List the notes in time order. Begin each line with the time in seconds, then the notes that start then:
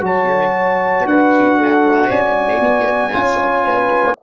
0.00 F#3 F#4 C#5 A5
1.04 D4 B4 F#5
1.57 A4
2.08 C#4 D5 G#5
2.60 B3
3.12 C#4 F4 C#5
3.64 B4